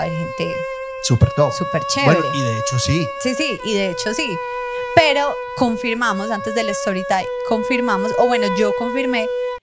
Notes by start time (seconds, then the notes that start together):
0.00 C5
1.20 C#5
3.58 B4
6.02 C#5
7.19 B4